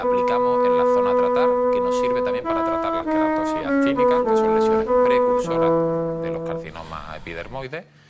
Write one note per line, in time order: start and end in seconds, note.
0.00 2.40 B3
2.44 3.04 E4
3.04 3.63 D#4
3.63 3.93 C#4
3.94 4.24 B3
4.24 4.84 A3
4.85 5.43 B3
5.43 6.63 E3